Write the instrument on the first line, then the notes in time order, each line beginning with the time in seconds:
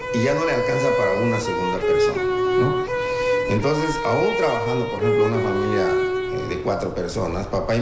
violin
0.00 B4
1.42 A#4
1.81 G#4
2.15 F#4
2.87 B4
3.59 A#4
4.99 G#4
5.34 F#4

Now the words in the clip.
y ya no le alcanza para una segunda persona, ¿no? Entonces, aún trabajando, por ejemplo, una familia eh, de cuatro personas, papá y